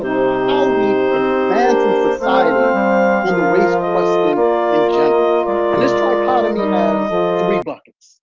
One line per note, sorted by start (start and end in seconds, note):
0.00 1.09 C3
0.00 1.62 D#4
0.00 2.17 G4
0.00 2.19 C5
1.09 1.62 C4
1.62 2.16 A#3
1.62 2.17 D4
2.17 2.72 A3
2.17 3.28 C4
2.17 3.27 C5
2.17 3.80 F5
2.72 3.24 G3
3.24 4.33 F3
3.24 6.55 F4
3.24 3.83 A#4
3.80 4.38 A4
3.80 4.34 D#5
4.35 5.44 A#3
4.35 7.09 A#4
4.35 4.90 D5
4.91 5.45 D#5
5.45 6.55 G#3
5.45 6.54 D5
6.55 7.10 G3
6.55 7.09 D#4
6.55 7.62 D#5
7.09 7.62 F3
7.09 7.62 F4
7.09 7.62 A4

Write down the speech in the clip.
of how we advance in society on the race question in general. And this trichotomy has three buckets,